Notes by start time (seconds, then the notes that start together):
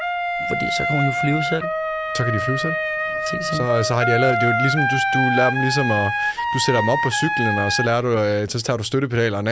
0.00 F5
1.60 D#5
3.99 F5
4.76 G5
5.54 G#5
6.36 A#5
7.10 G#5